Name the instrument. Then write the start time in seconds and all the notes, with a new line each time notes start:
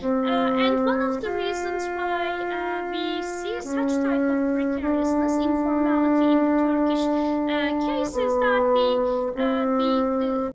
bassoon
0.00 C4
1.24 F4
3.64 C#4
4.81 D4
8.12 B3
9.34 C4